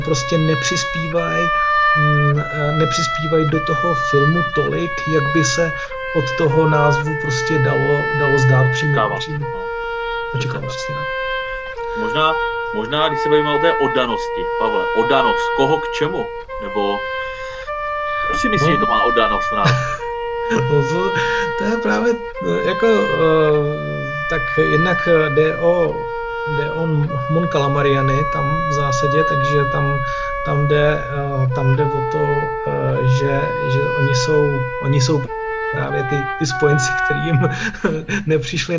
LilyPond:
\new Staff \with { instrumentName = "oboe" } { \time 4/4 \tempo 4 = 51 cis''4 d''4 e''4 d''4 | cis''4 c''8 ais'8 a'2 | ais'4 c''4 ais'4 a'4 | ais'2 c''4 d''4~ |
d''4 ais'2 c''4 | d''2 ais'4 cis''4~ | cis''2~ cis''8. b'16 a'4 | b'2 a'8 g'8 fis'4 | }